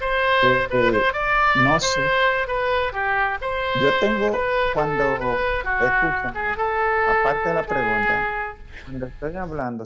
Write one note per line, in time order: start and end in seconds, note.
0.00 0.68 C5
0.70 0.92 B4
0.92 1.13 C5
1.13 1.80 D5
1.81 2.47 C5
2.47 2.92 B4
2.92 3.37 G4
3.41 4.31 C5
4.32 4.76 B4
4.76 5.19 A4
5.19 5.64 B4
5.64 6.31 F#4
6.34 6.56 G#4
6.56 7.68 A4
7.68 8.58 G#4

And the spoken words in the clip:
Eh, no sé. Yo tengo, cuando, escúcheme, aparte de la pregunta, cuando estoy hablando,